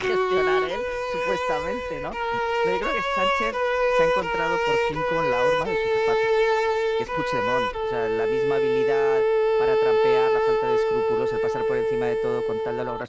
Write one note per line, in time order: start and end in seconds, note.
0.01 0.69 F#4
0.69 2.10 B4
2.12 2.82 A#4
2.82 3.52 C#5
3.52 4.22 B4
4.22 4.92 A#4
4.94 5.65 B4
5.65 7.06 A4
7.07 7.73 B4
7.73 13.02 A4